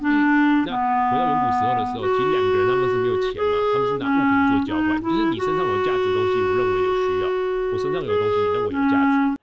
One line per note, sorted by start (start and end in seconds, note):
0.00 0.67 D4
0.68 1.99 B3
1.99 3.32 F#4
3.35 4.00 G#4
4.00 4.66 C#4
4.66 4.99 D#4
5.01 5.35 E4
5.36 8.02 F#4
8.04 8.69 G#4
8.69 9.36 C#4